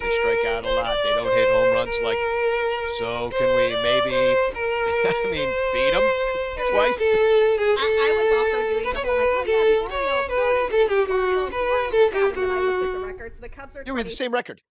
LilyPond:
\new Staff \with { instrumentName = "violin" } { \time 4/4 \tempo 4 = 146 ais'4. c''8 d''4 c''4~ | c''8 ais'2.~ ais'8 | c''4 d''4 c''4 ais'4~ | ais'4 c''2. |
b'4 a'4. gis'8 a'4~ | a'4. b'16 cis''16 b'4 a'4 | cis''4 b'4 a'8 g'8 fis'4 | b'4 a'8 g'8 fis'2 | }